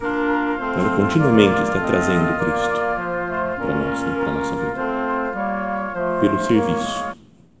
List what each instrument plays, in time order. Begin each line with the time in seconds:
0.00 bassoon A#3, clarinet D4, oboe F4, flute A#4
0.57 bassoon A3, clarinet C4, flute C5
1.17 bassoon A#3, clarinet A#3, flute D5
1.75 bassoon A3, clarinet C4, flute D#5
2.37 bassoon A#3, clarinet A#3, flute D5
2.96 bassoon F3, flute C5
3.27 clarinet A3
3.57 bassoon A#2, clarinet C#4, flute A#4
4.14 bassoon A#3
4.74 bassoon A3, clarinet C4, flute C5
5.33 bassoon G3, clarinet A#3, flute C#5
5.93 bassoon F3, clarinet A3, flute C5
6.52 bassoon A#3, clarinet A#3, flute C#5
6.81 bassoon G#3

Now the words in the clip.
Ela continuamente está trazendo Cristo para nós, né, para a nossa vida. Pelo serviço.